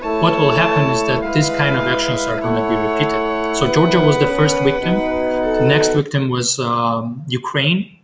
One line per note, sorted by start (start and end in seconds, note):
0.00 1.23 A3
0.00 4.20 E4
0.00 1.21 C#5
0.00 1.21 A5
1.21 2.41 G#3
1.21 2.41 B4
1.21 2.41 F5
2.41 3.60 A3
2.41 3.61 C#5
2.41 6.01 F#5
3.62 4.79 B3
3.62 5.42 B4
4.23 4.80 C#4
4.79 6.00 B2
4.79 6.00 D#4
5.42 6.01 A4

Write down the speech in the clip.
what will happen is that these kind of actions are going to be repeated So Georgia was the first victim. The next victim was um, Ukraine.